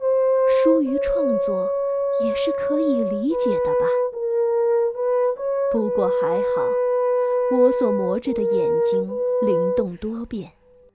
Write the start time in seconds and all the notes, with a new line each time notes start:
0.00 C5
0.85 C#5
3.30 B4
4.12 A#4
4.94 B4
5.36 C#5
5.76 B4
8.25 A#4
9.07 B4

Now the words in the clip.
疏于创作也是可以理解的吧。不过还好，我所磨制的眼睛灵动多变，